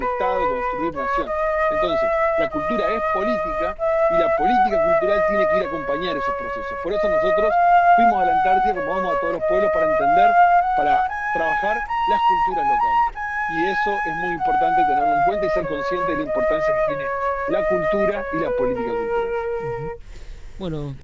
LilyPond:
\new Staff \with { instrumentName = "flute" } { \time 4/4 \tempo 4 = 96 b'4. cis''8 dis''4 e''4 | dis''2 e''4 fis''8 e''8 | dis''4 cis''2 dis''4 | f''4 fis''4 cis''4 dis''4 |
f''4 fis''8. gis''4~ gis''16 ais''4 | gis''8 ais''8 gis''2 fis''4 | f''8 dis''8 cis''4 dis''4 cis''4 | dis''4 cis''8 b'8 ais'2 | }